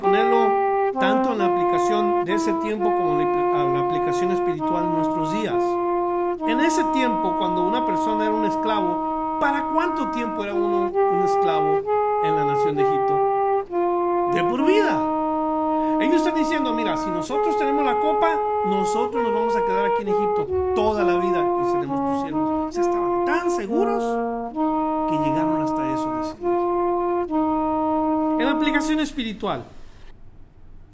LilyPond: \new Staff \with { instrumentName = "saxophone" } { \time 4/4 \tempo 4 = 66 g'4 c'8 f'4 e'8 f'4~ | f'4 dis'4 f'4 dis'4~ | dis'2.~ dis'8 f'8 | g'4 gis'4 g'4 f'4 |
dis'2. gis'4~ | gis'4 ais'4 gis'8 fis'8 f'4 | cis'8 dis'8 f'4 ais4 dis'4~ | dis'4 f'4 dis'2 | }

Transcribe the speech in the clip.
ponerlo tanto en la aplicación de ese tiempo como en la, la aplicación espiritual en nuestros días. En ese tiempo, cuando una persona era un esclavo, ¿para cuánto tiempo era uno un esclavo en la nación de Egipto? De por vida. Ellos están diciendo, mira, si nosotros tenemos la copa, nosotros nos vamos a quedar aquí en Egipto toda la vida y seremos tus siervos. O sea, estaban tan seguros que llegaron hasta eso decidir. En la aplicación espiritual,